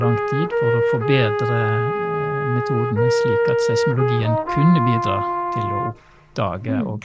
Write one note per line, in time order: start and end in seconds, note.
0.00 0.50 G#4
0.50 0.99 A#4
1.00 2.95 G#4
2.95 3.95 A#4
3.97 4.22 G#4
4.23 4.46 D#4
4.46 5.94 F4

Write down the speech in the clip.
lang tid for å forbedre eh, metodene slik at seismologien kunne bidra til å oppdage mm. og